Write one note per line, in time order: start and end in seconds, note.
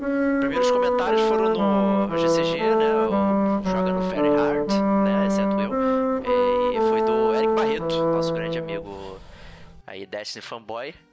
0.00 0.52 C#4
0.52 1.04 B3
1.04 1.56 A3
1.56 2.07 G3
2.08 2.57 E3
2.57 3.08 A3
3.08 3.60 G3
3.64 4.14 F#3
4.14 4.66 D3
4.66 5.68 G3
5.68 6.20 C4
6.24 6.72 B3
6.72 7.76 A3
7.78 8.81 E3